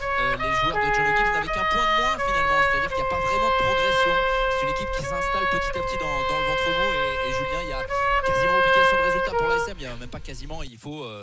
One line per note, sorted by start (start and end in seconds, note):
0.00 0.36 C#5
0.38 0.73 D#5
0.73 1.44 G#4
1.46 2.17 D#5
2.17 2.88 C#5
2.90 5.02 C5
5.02 5.73 C#5
5.73 7.88 C5
7.88 8.22 C#5
8.22 9.29 C5
9.32 9.68 A#4